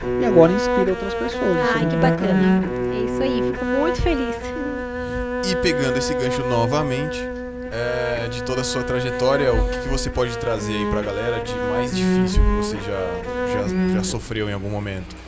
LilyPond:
\new Staff \with { instrumentName = "cello" } { \time 4/4 \tempo 4 = 136 b,4 b4 ais4 b4 | e4 fis4 b,2 | b4 ais4 b2~ | b1~ |
b4. ais4 b4.~ | b2. ais4 | gis4 ais4 b4 fis4 | gis4 ais4 b4 fis4 | }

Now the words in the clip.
e agora inspira outras pessoas. Isso é Ai, muito que bacana. É isso aí, fico muito feliz. E pegando esse gancho novamente, é, de toda a sua trajetória, o que, que você pode trazer aí pra galera de mais difícil que você já, já, já sofreu em algum momento?